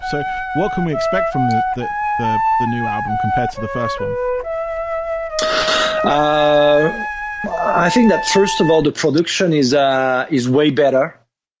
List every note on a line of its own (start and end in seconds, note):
0.00 0.88 F#5
0.91 1.31 E5
1.31 1.75 F#5
1.80 2.22 G#5
2.22 2.66 A5
2.66 3.07 G#5
3.07 3.51 F#5
3.55 3.97 C#5
3.97 4.41 B4
4.42 5.29 E5
5.29 6.15 D#5
6.15 7.47 G#5
7.49 8.82 A5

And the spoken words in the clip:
So, what can we expect from the the the, the new album compared to the first one? Uh, I think that first of all, the production is uh, is way better.